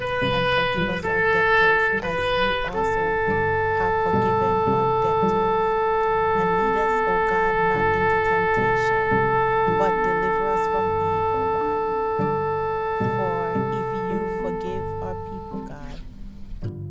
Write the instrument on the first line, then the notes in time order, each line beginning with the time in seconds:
oboe
0.00 B4
1.03 A4
2.02 B4
2.73 A4